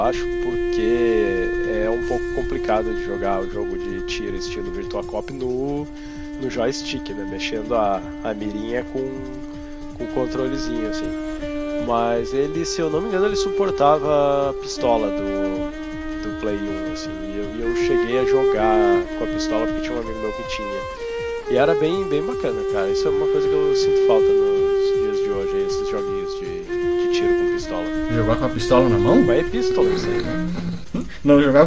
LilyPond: \new Staff \with { instrumentName = "viola" } { \time 4/4 \tempo 4 = 63 f'1~ | f'2 d'2~ | d'2~ d'8 dis'4. | d'8 g'2. d'8~ |
d'8 dis'2 f'8 g'8 f'8 | dis'4 c''4 ais'8 gis'8 g'4~ | g'1 | f'4 dis'4 f'4 fis'8 f'16 dis'16 | }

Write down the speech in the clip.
acho, porque é um pouco complicado de jogar o jogo de tiro estilo Virtua Cop no, no joystick, né? Mexendo a, a mirinha com, com o controlezinho, assim. Mas ele, se eu não me engano, ele suportava a pistola do, do Play 1, assim. E eu, e eu cheguei a jogar com a pistola porque tinha um amigo meu que tinha. E era bem, bem bacana, cara. Isso é uma coisa que eu sinto falta nos dias de hoje, esses joguinhos de, de tiro com pistola. Jogar com a pistola na mão? Mas é pistola, isso aí. Não jogava